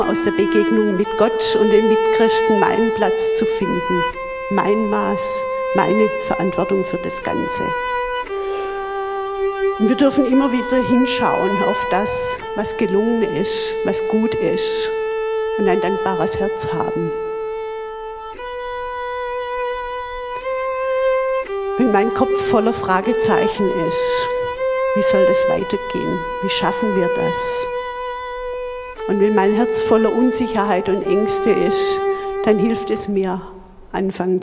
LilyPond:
\new Staff \with { instrumentName = "violin" } { \time 4/4 \tempo 4 = 58 e'4 a'2~ a'8 b'8 | c''2. b'4 | g'2 b'2 | a'1~ |
a'4.~ a'16 b'2 c''16~ | c''8. g'4. a'8 b'4 c''16~ | c''8. b'2.~ b'16 | a'2 g'2 | }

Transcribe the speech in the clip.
aus der Begegnung mit Gott und den Mitchristen meinen Platz zu finden, mein Maß, meine Verantwortung für das Ganze. Und wir dürfen immer wieder hinschauen auf das, was gelungen ist, was gut ist und ein dankbares Herz haben. Wenn mein Kopf voller Fragezeichen ist, wie soll das weitergehen? Wie schaffen wir das? Und wenn mein Herz voller Unsicherheit und Ängste ist, dann hilft es mir, anfangen